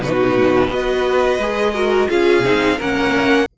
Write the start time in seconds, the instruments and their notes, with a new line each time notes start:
0.00 cello B2, viola D#4, violin F#4 B4
0.67 cello B3, viola F#4, violin B4 D#5
1.38 cello G#3, viola G#4
1.73 viola F#4, violin A#4
2.08 cello C#4, viola F4, violin G#4 F5
2.43 cello C4, viola D#4
2.77 cello A#3, viola C#4, violin A#4 F#5